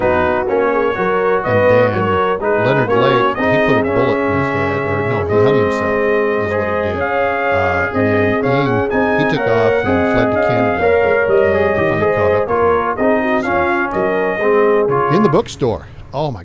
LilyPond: <<
  \new Staff \with { instrumentName = "trumpet" } { \time 4/4 \tempo 4 = 125 b'4 cis''2 dis''4 | cis''4 b'4 cis''4 dis''4 | e''2. dis''4~ | dis''2~ dis''8 f''4.~ |
f''8 dis''4 f''8 fis''8 gis''4 fis''8~ | fis''4. f''2 dis''8~ | dis''2 cis''4 dis''4 | f''4 dis''2 cis''4 | }
  \new Staff \with { instrumentName = "horn" } { \time 4/4 fis'4. gis'8 ais'4 b'4 | ais'4 gis'4 fis'4 gis'4~ | gis'1~ | gis'4. c''4 cis''4.~ |
cis''8 gis'2. cis''8~ | cis''8 dis''2 cis''4.~ | cis''4 c''4 ais'4 gis'8 fis'8 | f'4 ais'4 gis'2 | }
  \new Staff \with { instrumentName = "trombone" } { \time 4/4 dis'4 cis'4 fis'2~ | fis'4 dis'4 cis'4 dis'4 | cis'2. c'4~ | c'4. gis'2~ gis'8~ |
gis'4. cis'4 dis'4 ais'8~ | ais'8 gis'2 ais'4. | gis'8 g'8 gis'4 f'4 dis'4 | cis'2 c'4 f'4 | }
  \new Staff \with { instrumentName = "tuba" } { \time 4/4 b4 ais4 fis4 b4 | fis4 gis4 ais4 c'4 | cis'4 cis2 gis4~ | gis2~ gis8 cis'4.~ |
cis'8 c'4 cis'4 c'4 ais8~ | ais8 c'4 cis'8 c'8 ais8 gis8 g8~ | g8 dis8 gis4 ais4 c'4 | cis'4 fis4 gis4 cis4 | }
>>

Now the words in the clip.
women. And then Leonard Lake, he put a bullet in his head, or no, he hung himself, is what he did. Uh, and then Ng, he took off and fled to Canada, but uh, they finally caught up with him. So, in the bookstore, oh my